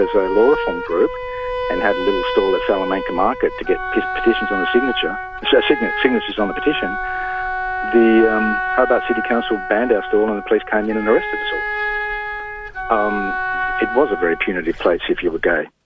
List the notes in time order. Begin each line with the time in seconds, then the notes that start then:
0.00 A#4
0.89 B4
3.64 F#4
5.41 G#4
6.36 F#4
10.88 G#4
12.74 F#4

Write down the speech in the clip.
as a law reform group and had a little stall at Salamanca Market to get petitions on the signature, signatures on the petition. The um, Hobart City Council banned our stall, and the police came in and arrested us all. Um, it was a very punitive place if you were gay